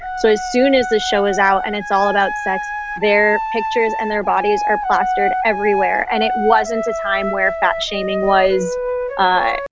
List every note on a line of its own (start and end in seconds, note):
0.00 1.77 F#5
1.77 2.98 G#5
2.99 4.20 A5
4.23 4.83 G#5
4.83 5.41 F#5
5.41 6.02 G#5
6.04 6.64 F#5
6.64 7.85 E5
7.87 8.47 D#5
8.48 9.09 B4
9.09 9.66 C#5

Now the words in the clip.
So, as soon as the show is out and it's all about sex, their pictures and their bodies are plastered everywhere. And it wasn't a time where fat shaming was. Uh,